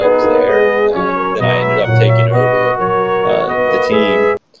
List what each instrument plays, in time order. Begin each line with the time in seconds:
0.00 trombone B3, tuba B3, horn D#4, trumpet G#4
0.24 tuba A#3
0.45 tuba G#3, horn G#4, trumpet D#5
0.91 tuba F#3, trombone C#4, trumpet C#5
1.16 horn A#4
1.38 tuba B2, trombone F#3, horn B4, trumpet D#5
1.61 trumpet E5
1.83 tuba A#2, horn C#5, trumpet F#5
2.07 trumpet E5
2.29 tuba B2, trombone F#4, horn B4, trumpet D#5
2.76 tuba F#3, horn A#4, trumpet C#5
3.45 tuba B3, horn B4, trumpet D#5
3.67 tuba A#3
3.90 tuba G#3, trombone G#4, trumpet E5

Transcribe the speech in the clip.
I was there, and uh, then I ended up taking over uh, the team.